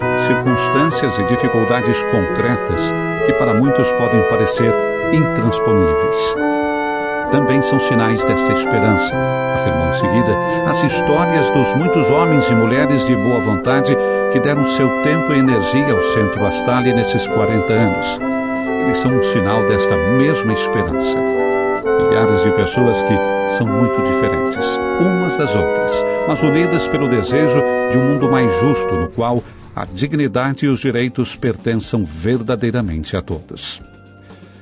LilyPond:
<<
  \new Staff \with { instrumentName = "trumpet" } { \time 4/4 \tempo 4 = 66 b'8 cis''8 dis''2 e''4 | dis''4 e''4 cis''4 fis''4 | d''4 e''8 f''8 g''4 a''4 | g''4 f''4 e''4 d''4 |
e''4 d''4 g''4 f''4 | e''4 d''2 e''4 | fis''4 g''4 e''4 fis''4~ | fis''8 e''4. dis''4 cis''4 | }
  \new Staff \with { instrumentName = "horn" } { \time 4/4 fis'4 b'2~ b'8 cis''8 | b'2 a'2 | g'2 c''2 | b'4 a'4 g'2~ |
g'1~ | g'8 a'8 b'4. a'8 g'4 | a'4 b'4 g'4 fis'4 | b'4 fis'2. | }
  \new Staff \with { instrumentName = "trombone" } { \time 4/4 dis'8 e'8 fis'4 gis'2 | fis'4 e'2 d'4~ | d'4 c'8 d'8 e'4 f'4 | d'4 c'2 b4 |
c'4 d'8 c'8 d'8 b8 c'8 d'8 | e'8 fis'8 g'4. f'8 e'8 d'8 | c'4 d'4 c'4 cis'4 | dis'4 cis'4 b4 ais4 | }
  \new Staff \with { instrumentName = "tuba" } { \time 4/4 b,4 b8 ais8 gis8 fis8 e8 a8 | b8 a8 gis8 e8 a4 d'4 | b4 c'4 c4 f8 e8 | f8 g8 a8 b8 c'4 g4 |
c'4 b8 a8 b8 g8 a8 b8 | c'4 g2 c'8 b8 | a4 g4 c'4 ais4 | gis4 ais4 b4 fis4 | }
>>